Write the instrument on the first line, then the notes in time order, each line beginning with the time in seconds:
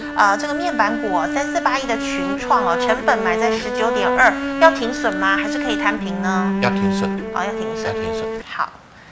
cello
0.00 D4
1.81 C#4
2.38 B3
2.99 A3
3.61 B3
4.21 C#4
4.81 D4
5.98 G3
7.21 A3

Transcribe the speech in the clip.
呃，这个面板股三四八一的群创哦，成本买在十九点二，要停损吗？还是可以摊平呢？要停损。哦，要停损。要停损。好。